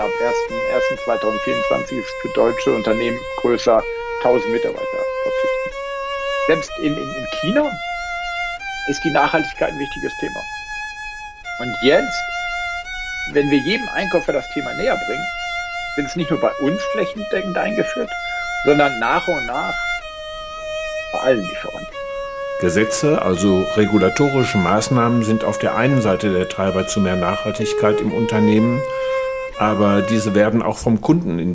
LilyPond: \new Staff \with { instrumentName = "violin" } { \time 4/4 \tempo 4 = 63 ais'8 c''8 cis''4 c''2 | ais'4 c''4 cis''4 dis''4 | f''4 g''4 gis''2 | f''4. fis''8 gis''4 f''4~ |
f''4 cis''4 dis''4 f''4 | fis''8 f''8 dis''2 cis''4~ | cis''8 dis''8 f''4 cis''2 | dis''4 gis'8 ais'8 c''4 cis''4 | }